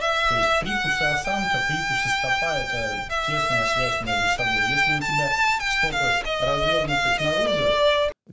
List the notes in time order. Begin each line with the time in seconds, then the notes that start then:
0.00 E5
0.65 F#5
1.24 G5
3.09 E5
4.07 F5
4.38 G5
5.01 A5
5.60 G5
5.91 F5
6.25 D#5
6.88 F5
7.18 D#5
7.47 D5